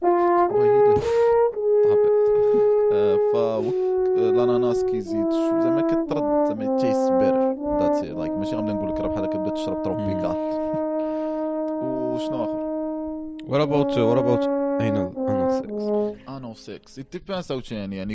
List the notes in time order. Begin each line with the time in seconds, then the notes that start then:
0.02 F4
0.50 G#4
1.02 A#4
1.52 G#4
3.54 F#4
5.05 E4
6.05 D4
6.55 C4
7.56 D4
8.06 D#4
13.59 C#4
15.14 C4
15.65 G#3